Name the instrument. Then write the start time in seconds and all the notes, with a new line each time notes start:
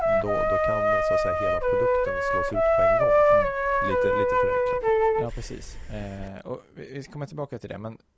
flute
0.00 E5
0.25 D#5
1.61 B4
2.05 C#5
2.53 E5
2.99 D5
3.44 C#5
3.89 B4
4.82 A4